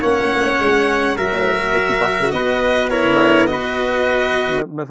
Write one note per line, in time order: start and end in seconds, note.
0.00 0.58 A#3
0.00 1.16 C#4
0.00 1.15 C#5
0.00 1.17 F#5
0.58 1.16 G#3
1.16 2.31 F#3
1.16 2.90 F#4
1.16 2.31 A#4
1.16 2.31 E5
2.31 4.62 B3
2.31 2.90 B4
2.31 2.89 D#5
2.89 3.47 E4
2.89 3.48 A#4
2.89 3.46 C#5
3.46 4.62 F#4
3.46 4.62 B4
3.46 4.62 D#5